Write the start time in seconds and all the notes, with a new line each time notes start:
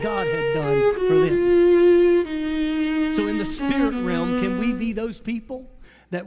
0.00 A#4
0.63 G#4
0.96 F#4
1.28 F4
2.25 D#4
3.59 C#4
3.91 B3